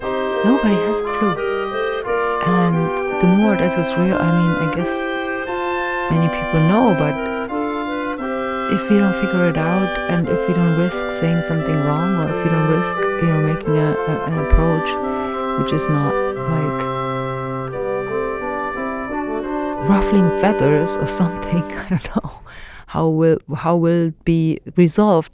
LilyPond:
<<
  \new Staff \with { instrumentName = "oboe" } { \time 4/4 \tempo 4 = 88 c''4. d''8 dis''4 d''4 | g''2 f''4 g''4 | a''4 g''2 f''4 | e''4 f''4 g''4 f''4~ |
f''4 e''4 d''2 | c''4 d''4 e''4 d''4 | e''2 d''2~ | d''8 c''8 b'2. | }
  \new Staff \with { instrumentName = "clarinet" } { \time 4/4 g'4 gis'4 ais'8 c''8 ais'8 gis'8 | g'4 c''4. b'8 c''4~ | c''4 d''4 c''8 ais'8 a'8 b'8 | c''2 d''4 c''4 |
d''4. c''4. b'4 | a'4 g'2.~ | g'1 | fis'4 g'2. | }
  \new Staff \with { instrumentName = "trombone" } { \time 4/4 dis'4. f'8 g'4 f'4~ | f'8 d'8 e'4 f'4 g'4 | f'2 e'4 f'4 | g'2. c'4 |
g'2 a'4 g'4 | e'8 f'8 e'8 d'4 c'4 b8 | c'2 b8 c'8 d'8 e'8 | d'16 a16 d'2.~ d'8 | }
  \new Staff \with { instrumentName = "tuba" } { \time 4/4 c'8 ais8 gis4 g8 a8 ais4 | b4 c'4 d'4 e'4 | f'4 b4 c'4 d'4 | c'2 b4 a4 |
b4 c'4 f4 g4 | a4 b4 c'4 g4 | c2 g8 a8 b8 c'8 | d'4 g2. | }
>>